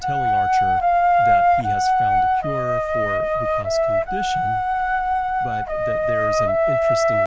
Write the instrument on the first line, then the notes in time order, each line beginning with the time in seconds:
flute
0.00 F#5
0.80 F5
1.62 F#5
2.41 D#5
3.63 E5
4.05 F#5
5.67 D#5
6.47 E5